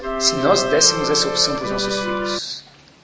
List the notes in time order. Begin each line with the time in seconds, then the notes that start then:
0.00 C4 G4 C5 E5
0.80 F3 A4 D5
1.62 G3 G4 B4
2.02 F4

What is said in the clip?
se nós dessemos essa opção para os nossos filhos,